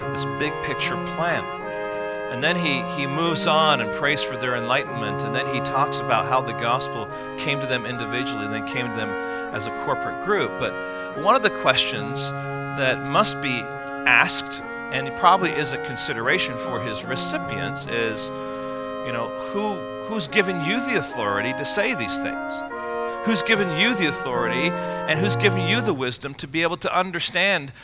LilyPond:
<<
  \new Staff \with { instrumentName = "clarinet" } { \time 4/4 \tempo 4 = 74 cis''2 c''4 cis''4 | ais'4 c''4 cis''2~ | cis''8. dis''4 f''4 fis''4 f''16~ | f''8. dis''2 f''4~ f''16~ |
f''2. fis''4 | dis''4 f''4 dis''2~ | dis''4 f''4 gis''4 f''4 | dis''8 cis''8 c''8 ais'8 c''4 ais'4 | }
  \new Staff \with { instrumentName = "trumpet" } { \time 4/4 gis'1 | ais'4 gis'2.~ | gis'2~ gis'8. ais'4 f'16~ | f'8. ais'4 gis'2~ gis'16~ |
gis'2 ais'2 | gis'1~ | gis'1 | ais'2 a'4 f'4 | }
  \new Staff \with { instrumentName = "trombone" } { \time 4/4 f'2 dis'4 f'4 | dis'2 f'2~ | f'8. dis'4 cis'2~ cis'16~ | cis'4.~ cis'16 c'4 cis'4~ cis'16~ |
cis'1 | c'4 cis'4 c'2~ | c'4 cis'4 dis'4 cis'8 dis'8 | f'4 fis'4 c'8 dis'8 cis'4 | }
  \new Staff \with { instrumentName = "double bass" } { \time 4/4 cis8 dis8 f8 fis8 gis4 f4 | g4 gis4 cis2~ | cis8. c'4 cis'4 ais4 gis16~ | gis8. fis4 gis4 cis4~ cis16~ |
cis4 cis'4 ais4 dis4 | gis8 fis8 f8 cis8 gis2~ | gis4 cis'4 c'4 cis'4 | ais4 dis8 f16 fis16 f4 ais,4 | }
>>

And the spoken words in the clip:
this big picture plan and then he, he moves on and prays for their enlightenment. And then he talks about how the gospel came to them individually and then came to them as a corporate group. But one of the questions that must be asked, and probably is a consideration for his recipients, is you know, who, who's given you the authority to say these things? Who's given you the authority and who's given you the wisdom to be able to understand